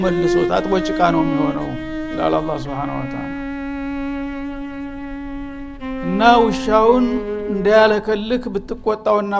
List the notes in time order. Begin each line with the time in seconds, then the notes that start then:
0.00 F4
0.53 D#4
1.05 C#4
1.58 D#4
2.66 C#4
5.79 C4
6.82 G#3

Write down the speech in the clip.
መልሶ ታጥቦ ጭቃ ነው የሚሆነው ይላል አላ ስብን ወተላ እና ውሻውን እንዳያለከልክ ብትቆጣውና